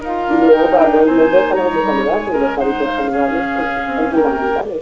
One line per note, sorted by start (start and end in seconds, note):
0.00 0.27 D#4
0.00 0.54 F4
0.00 1.03 A#4
0.00 0.52 F5
0.27 0.52 D4
0.52 0.78 D#4
0.52 2.31 D#4
0.52 1.03 G5
0.80 1.06 D4
1.05 1.31 C4
1.05 1.55 C5
1.05 1.52 G#5
1.31 1.56 A#3
1.52 1.82 G#3
1.52 2.32 C#5
1.52 2.03 A#5
1.82 2.07 G3
2.07 3.10 G#3
2.07 2.57 G#5
2.31 2.57 C#4
2.31 2.58 A#4
2.57 3.08 D#4
2.57 3.10 C5
2.57 2.83 F#5
2.84 4.11 F5
3.10 3.60 C#3
3.10 4.61 C#4
3.10 4.14 G#4
3.60 3.86 C#4
3.86 4.12 C4
4.11 4.61 A#3
4.11 4.61 A#4
4.11 4.61 G5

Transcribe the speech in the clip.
Y luego para todo el mundo es algo muy saludable, los hábitos saludables pues, son fundamentales.